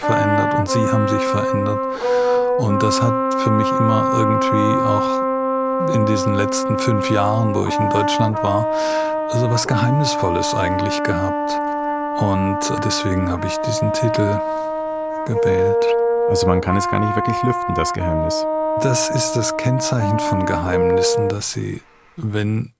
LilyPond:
\new Staff \with { instrumentName = "trombone" } { \time 4/4 \tempo 4 = 90 d'4 c'2 b4 | c'1~ | c'2.~ c'8 d'8~ | d'8 dis'2 d'4.~ |
d'1 | dis'2. ais4~ | ais4 f'2 dis'4~ | dis'2 d'4 ais4 | }